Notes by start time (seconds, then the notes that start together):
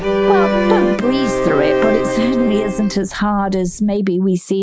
0.00 G3 G4 B4 D5
0.52 F4
0.97 C3 D#4 G4 C5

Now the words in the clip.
well, don't breeze through it, but it certainly isn't as hard as maybe we see